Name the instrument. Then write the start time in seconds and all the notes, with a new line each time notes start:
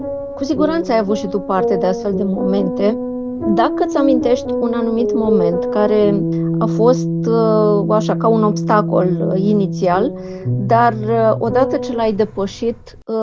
tuba
0.00 C#4
0.55 F#3
1.06 C#4
1.56 A#3
2.12 F#3
2.36 B3
3.41 E4
3.93 D#4
4.21 C#4
4.45 B3
4.97 G#3
5.23 A3
5.50 B3
6.00 E3
9.92 F#3
10.44 B2
11.49 B3